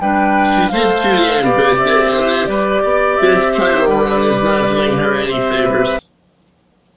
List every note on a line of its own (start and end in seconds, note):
0.00 0.71 G3
0.00 0.73 D4
0.00 0.71 B4
0.00 0.68 G5
0.68 1.42 A3
0.68 1.41 A4
0.68 1.42 C5
0.68 1.74 F5
1.41 1.77 B3
1.41 5.99 G4
1.41 2.12 D5
1.77 2.47 C4
1.77 2.46 E5
2.12 2.48 C5
2.46 2.83 G3
2.46 2.82 B4
2.46 3.16 D5
2.82 3.18 B3
2.82 3.53 D5
3.16 3.87 C4
3.16 3.85 E5
3.53 3.88 C5
3.85 5.28 G3
3.85 5.27 B4
3.85 5.26 D5
5.27 5.99 C4
5.27 5.62 C5
5.27 5.99 E5
5.64 5.99 B4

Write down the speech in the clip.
She's just too damn good. And this this title run is not doing her any favors.